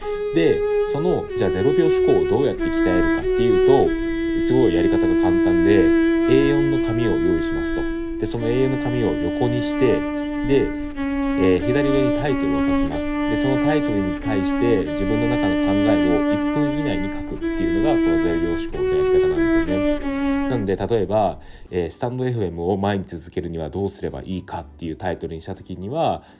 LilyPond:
\new Staff \with { instrumentName = "viola" } { \time 4/4 \tempo 4 = 93 gis'2 fis'2 | e'4 fis'4 e'2~ | e'1~ | e'4 d'2.~ |
d'4 cis'4 d'4 cis'4 | d'2 cis'4 d'4~ | d'2. e'4~ | e'4 fis'4 e'8 d'8 cis'4 | }